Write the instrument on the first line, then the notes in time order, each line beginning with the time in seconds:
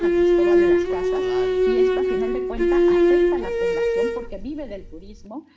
viola
0.00 F4
0.85 F#4
2.57 F4
3.42 A#4